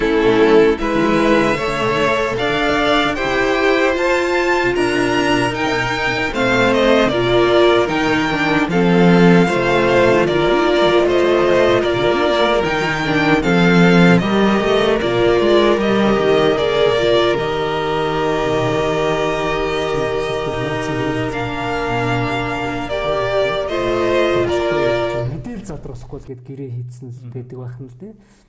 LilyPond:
<<
  \new Staff \with { instrumentName = "violin" } { \time 4/4 \tempo 4 = 76 a'4 e''2 f''4 | g''4 a''4 ais''4 g''4 | f''8 dis''8 d''4 g''4 f''4~ | f''4 d''4 dis''4 d''4 |
g''4 f''4 dis''4 d''4 | dis''4 d''4 dis''2~ | dis''2. f''4~ | f''4 d''4 dis''4 d''4 | }
  \new Staff \with { instrumentName = "violin" } { \time 4/4 e'4 b'4 cis''4 d''4 | c''2 ais'2 | c''4 ais'2 a'4 | c''4 ais'4 c''4 ais'4~ |
ais'4 a'4 ais'2~ | ais'1~ | ais'1~ | ais'2 c''4 ais'4 | }
  \new Staff \with { instrumentName = "viola" } { \time 4/4 cis'4 e'4 a'2 | g'4 f'2 dis'4 | c'4 f'4 dis'8 d'8 c'4 | f'1 |
dis'8 d'8 c'4 g'4 f'4 | g'4 gis'8 f'8 g'2~ | g'2. d'4~ | d'4 g'4 f'2 | }
  \new Staff \with { instrumentName = "cello" } { \time 4/4 a4 gis4 a4 d'4 | e'4 f'4 d'4 dis'4 | a4 ais4 dis4 f4 | a4 ais4 a4 ais4 |
dis4 f4 g8 a8 ais8 gis8 | g8 dis8 ais4 dis2~ | dis2 dis'4 ais4~ | ais2 a4 ais4 | }
>>